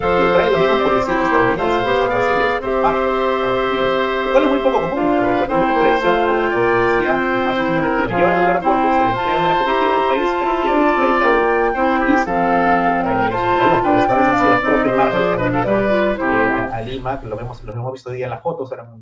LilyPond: <<
  \new Staff \with { instrumentName = "flute" } { \time 4/4 \tempo 4 = 115 f''4 e''8 d''8 c''4 f''4~ | f''4 e''2.~ | e''4. f''4 g''4 f''8 | g''2.~ g''8 f''8~ |
f''8 g''4 a''4 ais''4 a''8~ | a''4. g''2 f''8~ | f''4 g''8 a''4 g''4 f''8 | dis''4 d''8 dis''16 f''16 d''4 c''4 | }
  \new Staff \with { instrumentName = "oboe" } { \time 4/4 c''2 g'4 c''4 | d''4 c''2.~ | c''2 b'8 c''4.~ | c''8 d''4 c''4. ais'8 gis'8~ |
gis'8 c''2.~ c''8~ | c''8 d''2 c''8 g'8 a'8~ | a'4 ais'8 c''4 b'8 d''4~ | d''8 c''4 b'16 a'16 b'4 g'4 | }
  \new Staff \with { instrumentName = "clarinet" } { \time 4/4 a'4 g'4 e'4 f'8 g'8 | gis'4 g'2.~ | g'4. f'4 e'4 f'8~ | f'2~ f'8 e'4 f'8~ |
f'8 e'4 f'4 g'4 f'8~ | f'2~ f'8 e'4 c'8~ | c'4. f'4. d'4 | dis'8 g'8 gis'8 d'8 g'8 f'8 e'4 | }
  \new Staff \with { instrumentName = "bassoon" } { \time 4/4 f4 c'4. ais8 a8 b8~ | b4 c'2.~ | c'4. d'4 c'8 ais8 a8~ | a8 ais4 c'2 f8~ |
f8 c'4 f'4 e'4 f'8 | e'8 d'8 c'8 ais4 c'4 f8~ | f4. f'8 e'8 d'8 c'8 b8 | c'4 f4 g4 c4 | }
>>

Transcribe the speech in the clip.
Lo traen los mismos policías estadounidenses, los alguaciles, los marshals de Estados Unidos, lo cual es muy poco común, porque cuando hay una extradición, como, como te decía, los marshals simplemente lo llevan al aeropuerto, se le entregan a la comitiva del país que requiere el extraditable y, lo traen ellos en el avión. Pero esta vez han sido los propios marshals que han venido eh, a, Lima, que lo, vemos, los hemos visto hoy día en las fotos, eran